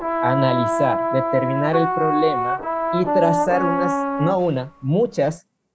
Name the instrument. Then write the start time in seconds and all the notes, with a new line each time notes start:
trombone
0.00 E4
1.72 F#4
2.62 E4
3.05 D4
3.50 C#4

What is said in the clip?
analizar, determinar el problema y trazar unas, no una, muchas